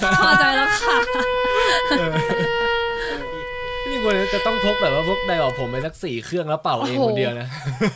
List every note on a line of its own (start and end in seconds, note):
0.01 0.53 F#4
0.53 0.79 G#4
0.80 1.05 A#4
1.05 2.11 B4
2.11 3.17 A#4
3.19 5.85 B4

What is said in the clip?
พอใจแล้วค่ะจริงๆควรจะต้องพกแบบว่าพวกไดร์ผมไปสักสี่เครื่องแล้วเป่าเองโอ้โหคนเดียวนะ